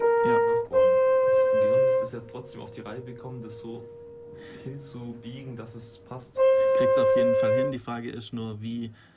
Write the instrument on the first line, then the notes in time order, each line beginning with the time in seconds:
horn
0.00 A#4
0.72 C5
2.12 A#4
6.36 C5